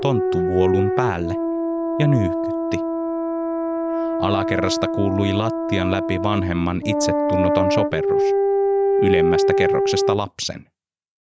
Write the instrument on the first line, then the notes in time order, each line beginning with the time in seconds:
horn
0.00 F#4
1.16 E4
6.81 D4
7.91 G4